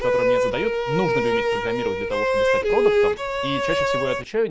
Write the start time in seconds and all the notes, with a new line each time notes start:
0.00 B4
0.51 A#4
2.09 C5
2.63 G#4
3.16 C#5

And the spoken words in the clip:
который мне задают, нужно ли уметь программировать для того, чтобы стать продуктом, и чаще всего я отвечаю,